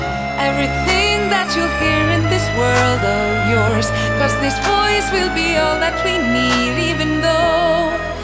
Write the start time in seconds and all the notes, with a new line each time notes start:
0.00 F5
1.46 D5
2.23 E5
2.96 F5
3.72 D5
4.42 G5
5.19 F#5
5.92 E5
6.65 D#5